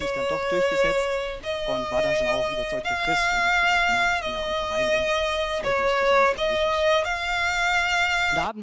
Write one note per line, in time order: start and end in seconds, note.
0.00 1.40 C#5
1.43 2.84 D#5
2.84 4.21 F5
4.21 5.62 D#5
5.63 6.34 C#5
6.37 7.04 D#5
7.04 8.45 F5